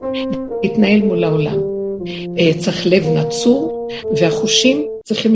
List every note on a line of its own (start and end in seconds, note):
0.01 0.50 C4
0.50 0.99 A#3
0.99 1.49 A3
1.50 1.99 G3
1.99 2.99 F3
3.02 4.02 A#3
4.02 5.01 A3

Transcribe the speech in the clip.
להתנהל מול העולם. אה, צריך לב נצור, והחושים צריכים